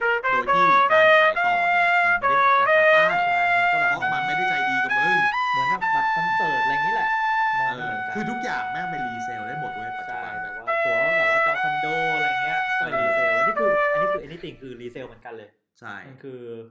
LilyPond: \new Staff \with { instrumentName = "trumpet" } { \time 4/4 \tempo 4 = 135 ais'8 c''8 cis''4 dis''4 f''4~ | f''4 cis''4 dis''4 f''4~ | f''4 fis''2 gis''4 | b''4 a''2.~ |
a''4. fis''2~ fis''8~ | fis''1 | e''2 fis''2~ | fis''4 e''4. d''4. | }